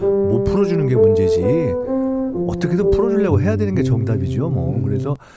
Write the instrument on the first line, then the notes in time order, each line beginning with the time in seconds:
tuba
0.00 G3
0.94 A3
1.42 B3
1.86 C4
2.34 F3
2.82 G3
3.28 G2
3.74 C3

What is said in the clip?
못 풀어주는 게 문제지 어떻게든 풀어주려고 해야 되는 게 정답이죠. 뭐 음. 그래서